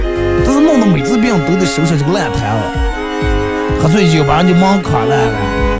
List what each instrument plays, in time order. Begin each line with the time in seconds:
0.00 cello C4, viola F4, violin G#4 D#5
0.51 viola D#4
0.96 viola C#4, cello C#4, violin F5
1.95 cello A#3, violin A#4 F#5
2.90 cello C4, viola D#4, violin G#4
3.86 viola C#4, cello C#4, violin F5
4.84 cello A3, violin A4 F#5
5.31 cello G#3, violin B4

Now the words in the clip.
但是弄得每次别人都得收拾这个烂摊子，喝醉酒把人家门卡烂了，